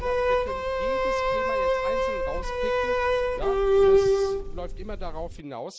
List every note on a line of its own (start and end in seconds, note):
0.00 0.46 B4
0.46 2.42 C5
2.42 3.41 B4
3.41 4.39 G4